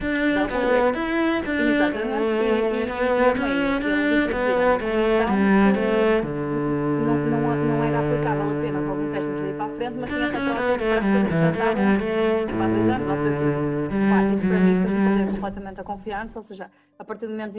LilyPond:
\new Staff \with { instrumentName = "cello" } { \time 4/4 \tempo 4 = 125 d'4 b4 e'4 d'4 | a2 b4 cis'4 | d'4 b4 a4 g4 | a4 d2.~ |
d1~ | d4 d'8 cis'8 b8 a8 g8 e8 | a8 g8 a4 a,4 d4~ | d4 g4 fis4 g4 | }